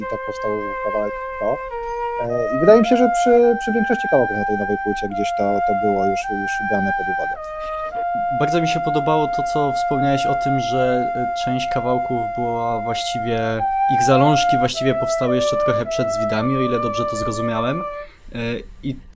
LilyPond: \new Staff \with { instrumentName = "flute" } { \time 4/4 \tempo 4 = 106 c''2. ais'4 | dis''4 f''4 g''2~ | g''4 f''2 g''4~ | g''4 dis''4 f''2~ |
f''1~ | f''1 | g''4 f''4 e''4 d''4 | e''4 d''2. | }